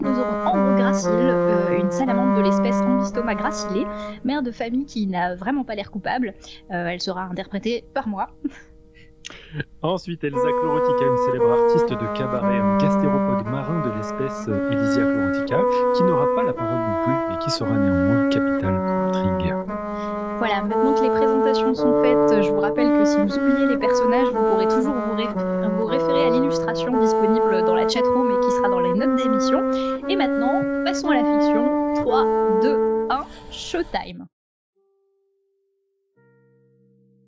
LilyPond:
\new Staff \with { instrumentName = "bassoon" } { \time 4/4 \tempo 4 = 58 gis8 g8 f4 g4 gis4 | dis1~ | dis2 b4 ais8 gis8 | g4 gis4 cis'4 b4 |
e'4 cis'4 fis4 gis4 | a4 d4 d'8 cis'8 b8 a8 | gis8 fis8 e4 a4 b4 | c'4 cis'4 d'4 a4 | }